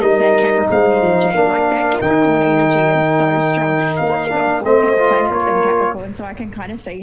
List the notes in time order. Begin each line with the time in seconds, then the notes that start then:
0.00 G3 D#4 A#4 D#5
0.69 G#3 C5 F5
1.02 F3
1.34 A#3 D4 A#4
2.00 D#3 D#4 G5
3.96 A#3 F5
4.29 D4
4.63 A3 C4 C5 D#5
4.97 F4
5.29 A#3 A#4 C#5